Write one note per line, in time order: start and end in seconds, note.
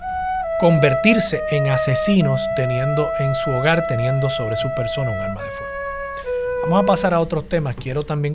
0.00 0.42 F#5
0.42 1.29 E5
1.29 2.15 D#5
2.18 5.37 E5
5.37 6.23 C#5
6.24 7.10 B4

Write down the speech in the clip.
convertirse en asesinos teniendo en su hogar, teniendo sobre su persona un arma de fuego. Vamos a pasar a otros temas. Quiero también